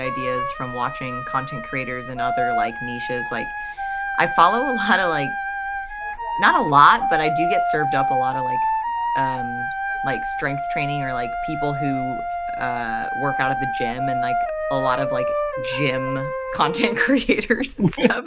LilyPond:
\new Staff \with { instrumentName = "flute" } { \time 4/4 \tempo 4 = 112 cis''4 dis''2. | f''4 gis''2 g''4~ | g''2. gis''8 ais''8~ | ais''8 a''8 g''8 f''4 g''4 a''8~ |
a''8 ais''4 g''2 f''8~ | f''1 | g''2 f''4 dis''4 | d''4 c''2 ais'4 | }